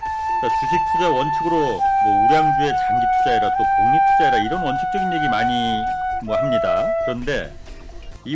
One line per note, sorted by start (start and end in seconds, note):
0.00 1.77 A5
1.77 2.65 G5
2.65 3.54 F#5
3.54 4.43 G5
4.43 6.22 F#5
6.26 7.16 E5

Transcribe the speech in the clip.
자, 주식 투자 원칙으로 뭐 우량주의 장기 투자해라 또 복리 투자해라 이런 원칙적인 얘기 많이 뭐 합니다. 그런데 이